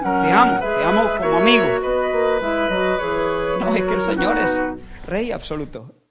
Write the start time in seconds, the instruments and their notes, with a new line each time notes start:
0.00 bassoon F#3, clarinet C#4, oboe A#4, flute F#5
0.60 bassoon G#3, clarinet G#4, oboe B4, flute E5
1.20 bassoon A#3, clarinet F#4, oboe C#5
1.80 bassoon B3, oboe B4, flute D#5
2.12 bassoon A#3
2.40 bassoon G#3, clarinet E4, flute E5
2.68 bassoon F#3, clarinet F#4, flute D#5
2.98 bassoon E3, clarinet G#4, flute C#5
3.60 bassoon F#3, clarinet F#4
3.86 oboe A#4
4.04 clarinet E4
4.16 bassoon B2, clarinet D#4, oboe F#4, flute B4